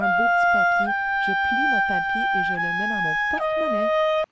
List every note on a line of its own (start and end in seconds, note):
0.00 0.86 F5
0.86 2.55 G5
2.55 3.39 G#5
3.39 4.24 D#5